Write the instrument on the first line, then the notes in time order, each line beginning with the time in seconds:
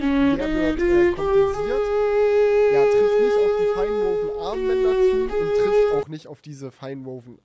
viola
0.00 C#4
0.40 D#4
0.77 F4
1.17 G4
1.53 G#4
4.53 F#4
5.29 G#4